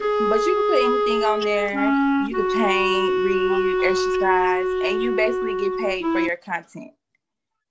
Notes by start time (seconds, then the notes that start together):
0.00 G#4
1.72 C#4
2.30 F#4
6.00 E4